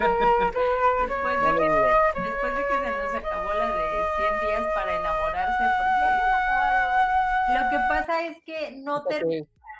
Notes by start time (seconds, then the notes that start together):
0.00 A#4
0.54 B4
1.08 C#5
1.58 D#5
2.14 C#5
3.22 D#5
5.35 F#5